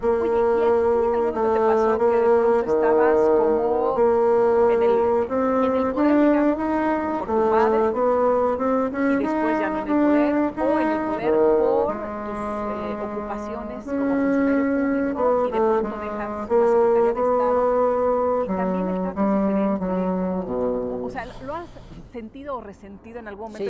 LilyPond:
\new Staff \with { instrumentName = "bassoon" } { \time 4/4 \tempo 4 = 91 ais2 a4 ais4 | dis2 ais2 | c'4 d'4 dis'4 a4 | b4 c'8 cis'8 dis'4 d'4 |
dis'4 dis4 gis2~ | gis4 cis'2 b8 a8 | gis4 ais4 b2 | fis4 g4 fis4 b,4 | }